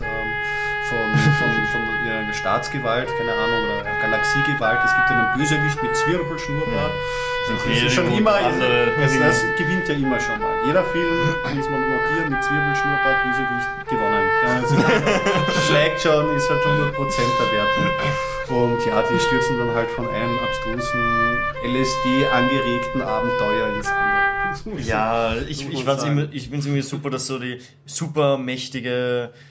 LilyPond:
\new Staff \with { instrumentName = "oboe" } { \time 4/4 \tempo 4 = 78 gis'1 | ais'4 gis'4 fis'4 gis'8 a'8 | b'2. a'4~ | a'4 gis'8 a'8 b'4 a'4 |
g'2 a'4 ais'8 c''8~ | c''4 b'4 c''2 | ais'2 c''4 d''4 | c''2 b'4 g'4 | }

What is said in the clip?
ähm, von, von, von ihrer Staatsgewalt, keine Ahnung, oder ja, Galaxiegewalt. Es gibt einen Bösewicht mit Zwirbelschnurrbart. Das Das Imperium ist schon immer, Dinge. das gewinnt ja immer schon mal. Jeder Film, muss man notieren, mit Zwirbelschnurrbart, Bösewicht gewonnen. Also, schlägt schon, ist halt schon 100% der Wertung. Und ja, die stürzen dann halt von einem abstrusen, LSD-angeregten Abenteuer ins andere. Ja, ich, ich, immer, ich finde es irgendwie super, dass so die supermächtige